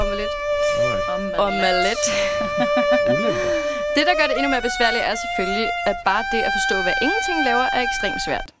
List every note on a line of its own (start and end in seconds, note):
0.00 1.43 D5
1.46 1.94 F5
1.94 4.12 D5
4.12 4.35 D#5
4.35 4.60 F5
4.60 5.08 F#5
5.12 6.04 F5
6.04 8.46 G5